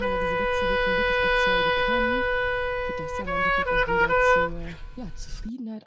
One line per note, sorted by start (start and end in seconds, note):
0.00 3.24 B4
3.26 3.65 C#5
3.65 3.86 B4
3.87 4.07 A#4
4.08 4.49 B4